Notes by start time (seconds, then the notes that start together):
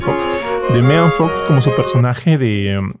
0.00 C#4 F4 G#4 C#5
0.18 C4
0.39 A#3 F#4 A#4
0.60 C5 D#5
0.81 G#3 G#4 C#5 F5
1.22 F#3 A#4 D#5
1.61 G#3 G#4 C5
1.81 F#4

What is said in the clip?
Fox, de Megan Fox como su personaje de.